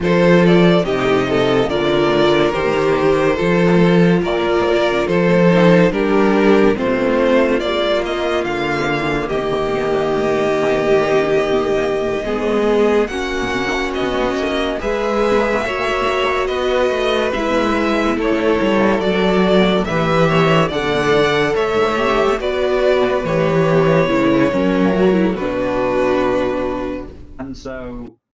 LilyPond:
<<
  \new Staff \with { instrumentName = "violin" } { \time 4/4 \tempo 4 = 71 c''8 d''8 dis''4 d''4 c''4~ | c''4 d''4 c''4 ais'4 | c''4 d''8 dis''8 f''4 dis''4~ | dis''2.~ dis''8 fis''8~ |
fis''8 dis''4 e''2 dis''8~ | dis''8 e''4 cis''4 d''4 e''8~ | e''8 fis''4 e''4 d''4 cis''8~ | cis''2 b'2 | }
  \new Staff \with { instrumentName = "violin" } { \time 4/4 a'4 g'8 a'8 ais'2 | a'4 ais'4 a'4 g'4 | f'2. g'4~ | g'2~ g'8 gis'4 fis'8~ |
fis'4. b'4 cis''4 b'8~ | b'4. a'2 b'8 | cis''8 d''4 cis''4 b'4.~ | b'4 ais'4 fis'2 | }
  \new Staff \with { instrumentName = "viola" } { \time 4/4 f'4 dis'4 f'4 g'4 | f'2~ f'8 dis'8 d'4 | c'4 ais2.~ | ais2~ ais8 b4 cis'8~ |
cis'4. gis'4 fis'4.~ | fis'8 e'2 fis'4 g'8~ | g'8 a'4. g'8 fis'4 g'8~ | g'8 e'8 cis'8 fis'16 e'16 d'2 | }
  \new Staff \with { instrumentName = "cello" } { \time 4/4 f4 c4 d4 dis4 | f4 ais4 f4 g4 | a4 ais4 d4 dis4~ | dis2~ dis8 gis4 ais8~ |
ais8 b8 ais8 gis4 ais4 b8 | a8 gis4 a8 g8 fis4 e8~ | e8 d4 a4 b4 e8~ | e8 cis8 fis4 b,2 | }
>>